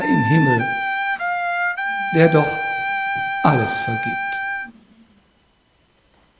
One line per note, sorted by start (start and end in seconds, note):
0.00 0.59 A5
0.59 1.18 G5
1.18 1.76 F5
1.76 4.70 G5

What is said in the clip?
im Himmel, der doch alles vergibt.